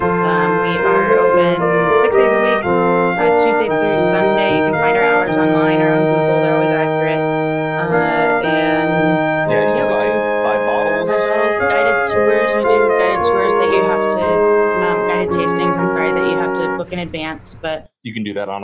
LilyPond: <<
  \new Staff \with { instrumentName = "trumpet" } { \time 4/4 \tempo 4 = 114 c''2. d''4 | dis''4 f''2 g''4~ | g''4 f''4 g''2~ | g''2. f''4 |
g''2 gis''2~ | gis''4 dis''4 f''4 dis''4 | f''8 dis''8 cis''2 c''4~ | c''4 cis''4 ais'2 | }
  \new Staff \with { instrumentName = "horn" } { \time 4/4 a'4. ais'8 c''4 ais'4~ | ais'4 a'4 ais'2~ | ais'1~ | ais'1~ |
ais'2 c''2~ | c''2 cis''4 c''4~ | c''4 ais'2 gis'4~ | gis'2 fis'2 | }
  \new Staff \with { instrumentName = "trombone" } { \time 4/4 f'1 | g'4 c'4 d'4 dis'4~ | dis'4. d'8 dis'2~ | dis'2. d'4 |
dis'1~ | dis'4 gis'2. | f'2 dis'2~ | dis'4 cis'2. | }
  \new Staff \with { instrumentName = "tuba" } { \time 4/4 f4. g8 a8 f8 ais8 a8 | g4 f4 ais4 dis8 f8 | g8 dis8 ais4 dis2~ | dis2. ais4 |
dis'4 dis4 gis2~ | gis2 cis'4 gis4 | a4 ais8 gis8 g4 gis4 | fis4 f4 fis2 | }
>>